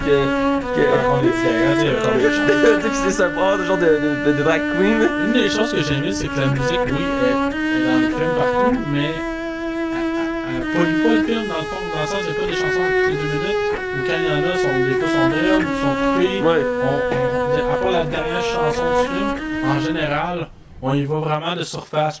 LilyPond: \new Staff \with { instrumentName = "cello" } { \time 4/4 \tempo 4 = 96 cis'4 b4 e'4 a8 d'8~ | d'8 cis'8 d'2.~ | d'2 cis'8 b8 cis'4 | dis'4 b4 e'2~ |
e'4 dis'4 gis'2 | fis'4 gis'4 fis'2 | e'8 dis'8 cis'4 b2~ | b4 ais4 b8 cis'8 dis'4 | }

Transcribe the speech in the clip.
que. Que- Il rencontre Lady Gaga, tu sais, il y avait combien de chances. tu sais, puis c'est un bar de genre de, de, drag queen. Une des choses que j'ai aimé, c'est que la musique, oui, est, est dans le film partout, mais elle, elle pollue pas le film, dans le fond. Dans le sens, il n'y a pas des chansons à toutes les deux minutes, ou quand il y en a, sont, des fois sont brèves ou sont coupées. Ouais. On, on- à part la dernière chanson du film, en général, on y va vraiment de surface.